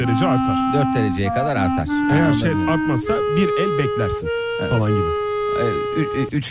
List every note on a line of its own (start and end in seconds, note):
0.00 1.20 C4
1.21 1.51 A#3
1.53 1.83 C4
1.84 2.43 D4
2.43 3.02 D#4
3.02 4.22 G#4
4.22 4.82 A#4
4.83 6.29 G#4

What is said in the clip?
derece artar. 4 dereceye kadar artar. Yani Eğer onları- şey artmazsa bir el beklersin falan gibi. E, üç